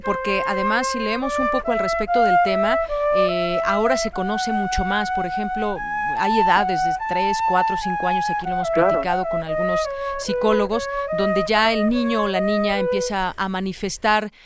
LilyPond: \new Staff \with { instrumentName = "flute" } { \time 4/4 \tempo 4 = 146 c''2. d''4 | e''4 f''4 e''4 d''4 | e''2 fis''2~ | fis''2 gis''4 a''4 |
fis''4 a''2 gis''4~ | gis''8 fis''8 e''4 fis''8 e''8 dis''4 | cis''4 b'4 cis''4 dis''4 | e''8 dis''8 cis''4 dis''4 b'4 | }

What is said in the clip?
porque además si leemos un poco al respecto del tema, eh, ahora se conoce mucho más. Por ejemplo, hay edades de 3, 4, 5 años, aquí lo hemos platicado con algunos psicólogos, donde ya el niño o la niña empieza a manifestar